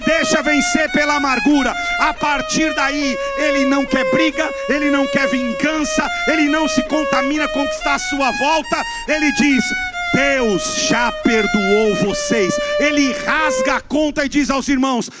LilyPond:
\new Staff \with { instrumentName = "violin" } { \time 4/4 \tempo 4 = 139 dis''4 f''4 fis''4 gis''8 fis''8 | f''4 dis''2 cis''4~ | cis''4 c''4 cis''2~ | cis''4. dis''8 f''4 dis''4 |
cis''4 dis''4 f''8 fis''8 gis''4 | ais''4 gis''4 fis''4 f''4 | dis''2 f''4. dis''8 | d''2. c''4 | }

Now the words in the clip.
deixa vencer pela amargura. A partir daí, ele não quer briga, ele não quer vingança, ele não se contamina com o que está à sua volta. Ele diz: Deus já perdoou vocês. Ele rasga a conta e diz aos irmãos: